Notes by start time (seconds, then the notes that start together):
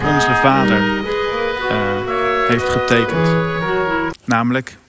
0.00 G#3 B3 D#4 G#4
0.49 G3 D#4 A#4 D#5
1.03 G#3 G#4 B4
1.30 A#3
1.55 B3 F#4
2.05 A#3 C#5 E5
2.56 B3 B4 D#5
3.08 E3 G#4 C#5
3.60 F#3 F#4 A#4
3.86 E4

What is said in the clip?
Onze Vader uh, heeft getekend. Namelijk